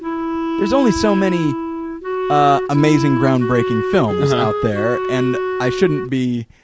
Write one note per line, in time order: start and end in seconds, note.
0.00 2.00 E4
2.00 2.68 F#4
2.70 3.37 E4
3.37 4.04 F#4
4.04 4.72 G#4
4.72 6.07 F#4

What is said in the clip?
there's only so many uh, amazing, groundbreaking films Uh-huh. out there, and I shouldn't be